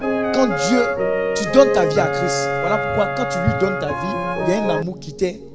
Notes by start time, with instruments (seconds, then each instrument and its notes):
0.00 tuba C4, trombone G#4, horn D#5, trumpet G#5
0.23 trumpet F#5
0.46 tuba C#4, horn C#5, trumpet F5
0.96 tuba F#3, trombone A#4, trumpet D#5
1.44 tuba G#3, trombone G#4, horn C5
1.94 tuba C#3, horn C#5, trumpet F5
3.86 tuba C#4, trombone F4, trumpet G#5
4.12 tuba F3
4.37 tuba F#3, trombone D#4
4.60 tuba G#3, horn C5